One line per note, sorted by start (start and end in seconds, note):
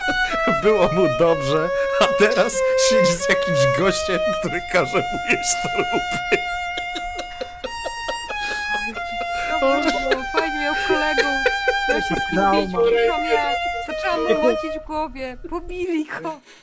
0.00 0.29 F#5
0.29 0.61 E5
0.61 1.25 D#5
1.25 2.52 C#5
2.52 3.16 C5
3.19 3.81 C#5
3.81 4.45 D#5
4.46 7.65 F5
7.65 8.28 A#5
8.28 8.92 G#5
8.94 10.17 F5
10.17 12.88 G5
12.93 13.88 F5
13.88 14.84 D#5